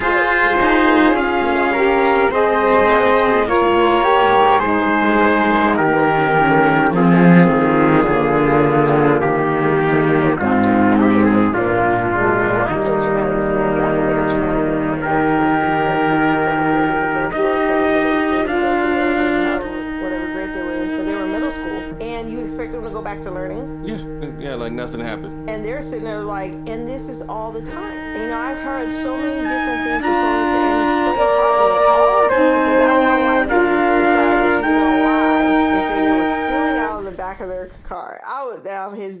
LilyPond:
<<
  \new Staff \with { instrumentName = "trumpet" } { \time 4/4 \tempo 4 = 52 c''4 f''4 dis''4 cis''4 | c''4 ais'4 gis'2 | g'4 f'8 g'16 gis'16 f'4 dis'4~ | dis'4 ais'2 dis''4 |
f''4 g''2.~ | g''1~ | g''4. gis''8 ais''2 | gis''8 g''8 f''4 g''2 | }
  \new Staff \with { instrumentName = "flute" } { \time 4/4 gis'4. ais'8 c''4 f'8 g'8 | gis'4 g'4 f'2 | dis'2 d'4 ais4~ | ais4 g'2 ais'4~ |
ais'1~ | ais'1~ | ais'2. d''4 | c''4 ais'2. | }
  \new Staff \with { instrumentName = "saxophone" } { \time 4/4 f'4. g'8 gis'4 ais'4 | dis'4. cis'8 c'4 ais4~ | ais4 c'4 ais8 gis8 g4~ | g4 dis'2 g'4 |
f'4 dis'2.~ | dis'1~ | dis'2 f'4 ais'4 | dis'4 f'4 dis'2 | }
  \new Staff \with { instrumentName = "cello" } { \time 4/4 f'8 dis'8 cis'4 c'4 ais4 | gis4 dis4 f8 dis8 d4 | dis4 gis,4 ais,4 dis4~ | dis2. dis'4 |
d'4 dis'2 dis4~ | dis1 | dis'2 d'4 ais4 | c'4 d'4 dis'2 | }
>>